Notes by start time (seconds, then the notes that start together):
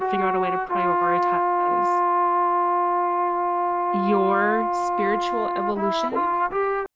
0.00 F#4
0.68 F4
5.76 E4
6.14 F4
6.50 G4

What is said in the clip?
figure out a way to prioritize. Your spiritual evolution